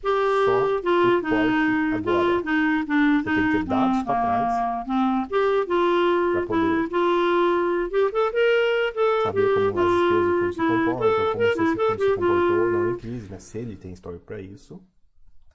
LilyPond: \new Staff \with { instrumentName = "clarinet" } { \time 4/4 \tempo 4 = 148 g'2 f'4 dis'4~ | dis'4 f'4 dis'4 d'4 | dis'4 c'4 ais2 | c'4 g'4 f'2 |
e'4 f'2~ f'8 g'8 | a'8 ais'4. a'4 g'4 | f'2 e'4 a'4 | ais'8 e'8 a'8 g'8 f'2 | }